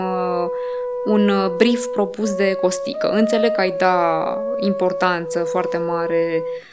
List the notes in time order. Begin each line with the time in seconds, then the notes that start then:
0.00 B4
2.20 C#5
2.93 D#5
3.67 C#5
5.18 B4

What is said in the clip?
uh, un brief propus de Costică? Înțeleg că ai da importanță foarte mare